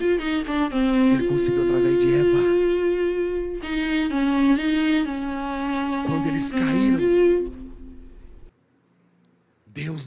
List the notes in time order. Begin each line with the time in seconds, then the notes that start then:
0.00 F4
0.19 D#4
0.47 D4
0.70 C4
1.19 F4
3.62 D#4
4.10 C#4
4.57 D#4
5.05 C#4
6.51 C4
6.98 F4